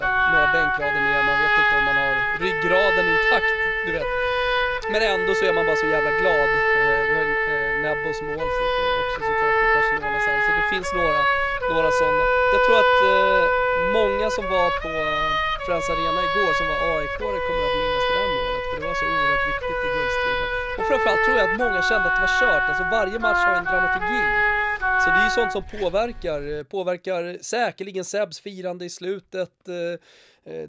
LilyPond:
\new Staff \with { instrumentName = "oboe" } { \time 4/4 \tempo 4 = 75 fis'4 gis'2 a'4~ | a'4 b'4 a'2~ | a'2~ a'8 b'4 a'8~ | a'8 gis'4 cis''4 b'4.~ |
b'2 cis''8 dis''4 cis''8~ | cis''4. b'2 cis''8~ | cis''8 b'4. a'4 fis'4~ | fis'4 f'8 fis'8 gis'4 fis'4 | }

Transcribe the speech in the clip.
några bänkrader ner, man vet inte om man har ryggraden intakt, du vet. Men ändå så är man bara så jävla glad. Eh, vi har en eh, Nebbos mål också såklart mot Barcelona så, här. så det finns några, några sådana. Jag tror att eh, många som var på Friends Arena igår som var aik kommer att minnas det där målet för det var så oerhört viktigt i guldstriden. Och framförallt tror jag att många kände att det var kört, alltså varje match har en dramaturgi. Så det är ju sånt som påverkar, påverkar säkerligen Sebs firande i slutet, eh, eh,